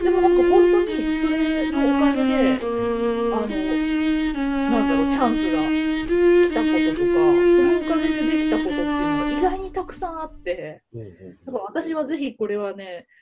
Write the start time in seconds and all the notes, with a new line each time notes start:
0.00 F4
0.87 D#4
1.72 C#4
2.14 C4
2.60 A#3
3.49 D#4
4.34 C#4
5.19 D#4
6.08 F4
6.50 D#4
6.96 F4
7.81 D#4
8.68 D4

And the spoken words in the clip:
でもなんか本当にそれのおかげであのなんだろうチャンスが来たこととかそのおかげでできたことっていうのが意外にたくさんあってうんうんだから私はぜひこれはね